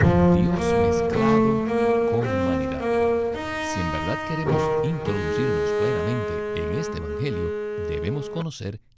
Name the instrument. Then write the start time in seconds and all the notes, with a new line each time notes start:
double bass
0.02 F3
0.57 A#3
1.14 A3
1.67 A#3
2.24 C4
2.80 A#3
3.34 D#4
4.50 D#3
5.05 G#3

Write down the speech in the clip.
Dios mezclado con humanidad. Si en verdad queremos introducirnos plenamente en este Evangelio, debemos conocer